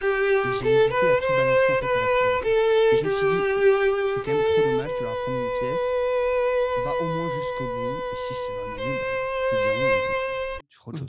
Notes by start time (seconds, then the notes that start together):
0.01 G4
0.63 A4
0.90 B4
1.20 C5
1.81 B4
2.43 A4
3.03 G4
4.25 A4
4.84 B4
8.77 C5